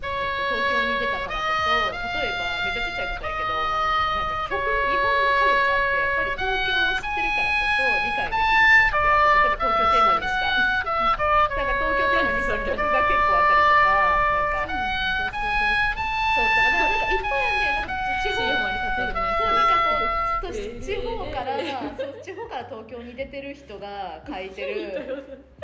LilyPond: \new Staff \with { instrumentName = "oboe" } { \time 4/4 \tempo 4 = 94 cis''2 dis''4 f''4~ | f''4 dis''2 cis''4~ | cis''2 fis''4 gis''4~ | gis''4 a''4 d''4 e''4 |
fis''4 e''8 d''8 cis''2 | d''2. fis''4 | gis''4 a''2 gis''4 | fis''2 e''2 | }